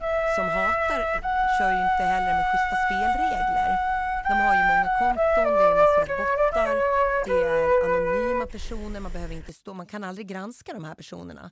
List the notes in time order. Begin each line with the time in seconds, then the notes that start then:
0.00 E5
1.22 F#5
4.23 G5
4.83 F#5
5.15 E5
5.44 D5
6.07 C#5
6.36 D5
6.51 E5
6.65 C#5
7.27 B4